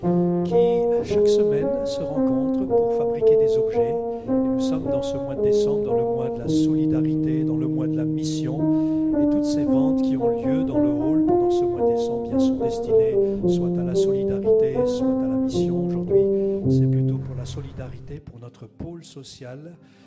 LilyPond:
\new Staff \with { instrumentName = "tuba" } { \time 4/4 \tempo 4 = 112 f4 ais4 gis4 cis'4 | c'4 ais4 a4 ais4 | c'4 cis'4 gis4 ais4 | dis1 |
dis'4 d'4 c'4 ais8 c'8 | d'8 dis'8 f'4 ais4 c'8 ais8 | a8 g8 f4 g4 a8 b8 | c'4 f4 g4 c4 | }